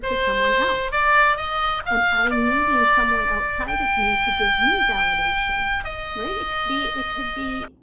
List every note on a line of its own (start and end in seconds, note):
0.02 0.91 C5
0.91 1.36 D5
1.36 1.82 D#5
1.85 2.30 F5
2.30 3.67 D5
3.67 5.84 G5
5.84 7.67 D#5